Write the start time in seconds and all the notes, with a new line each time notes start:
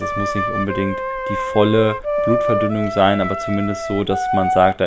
0.00 D5
0.67 C5
2.03 D5
2.68 E5
4.05 F#5